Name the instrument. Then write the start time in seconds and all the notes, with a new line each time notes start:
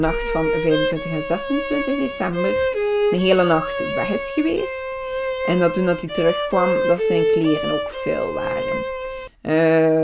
violin
0.04 A#4
0.69 C5
0.95 C#5
2.32 C5
2.74 G#4
3.17 C#5
4.56 C5
6.08 D5
6.51 C5
6.97 A4
7.43 D5
7.92 C5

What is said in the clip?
nacht van 25 en 26 december een hele nacht weg is geweest. En dat toen dat hij terugkwam, dat zijn kleren ook vuil waren. Uh,